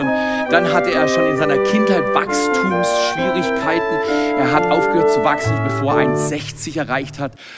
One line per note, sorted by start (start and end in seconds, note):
0.00 0.45 C4
0.00 0.48 D#4
0.00 0.48 D#5
0.00 0.45 G#5
0.45 0.90 B3
0.45 2.26 G4
0.45 0.93 D5
0.45 0.68 G5
0.69 0.91 F5
0.91 1.37 C4
0.91 1.34 C5
0.91 1.36 D#5
1.34 2.28 G3
1.34 2.24 B4
1.34 2.26 D5
2.25 2.50 D4
2.25 3.16 F4
2.25 2.70 A4
2.25 2.70 F5
2.50 2.71 C4
2.70 3.16 A#3
2.70 3.15 D5
2.70 3.60 G5
3.17 3.60 C4
3.17 4.51 E4
3.17 3.39 C5
3.41 3.64 A#4
3.60 4.05 C#4
3.60 5.64 A4
3.60 4.05 A5
4.07 4.52 D4
4.07 4.97 F5
4.51 4.76 F3
4.51 5.42 D4
4.76 4.97 G3
4.97 5.42 A3
4.97 5.87 E5
5.43 5.88 A2
5.43 5.87 C#4
5.64 5.86 G4
5.87 6.33 D3
5.87 6.32 A3
5.87 6.36 F#4
5.87 6.32 D5